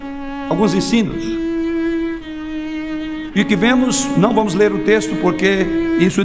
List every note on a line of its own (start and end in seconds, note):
0.00 1.08 C#4
1.12 2.21 E4
2.21 3.32 D#4
3.33 4.44 C#4
4.45 5.56 D#4
5.56 6.11 E4